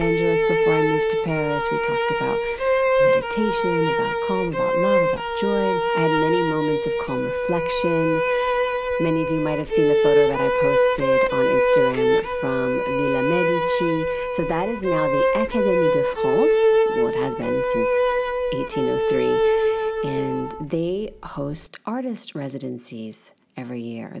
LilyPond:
\new Staff \with { instrumentName = "violin" } { \time 4/4 \tempo 4 = 93 a'2 ais'2 | c''4 ais'2 c''4 | ais'2. b'4~ | b'2. a'4 |
b'4 c''8 b'4 a'8 b'4~ | b'2. c''4 | b'4 a'2 b'4~ | b'4 a'2. | }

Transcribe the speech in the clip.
Angeles before I moved to Paris. We talked about meditation, about calm, about love, about joy. I had many moments of calm reflection. Many of you might have seen the photo that I posted on Instagram from Villa Medici. So that is now the Académie de France. Well, it has been since 1803. And they host artist residencies every year.